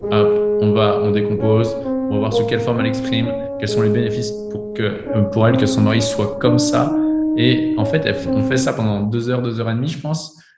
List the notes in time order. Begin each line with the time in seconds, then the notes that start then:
0.01 G#3
1.39 C#4
1.83 C4
2.31 A#3
2.76 C4
3.22 C#4
3.67 G#3
5.05 C#4
5.48 C4
5.96 C#4
6.43 D4
6.86 D#4
7.79 C#4
8.25 C4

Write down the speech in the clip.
Hop, on va, on décompose, on va voir sous quelle forme elle exprime, quels sont les bénéfices pour, que, pour elle que son mari soit comme ça. Et en fait, on fait ça pendant deux heures, deux heures et demie, je pense.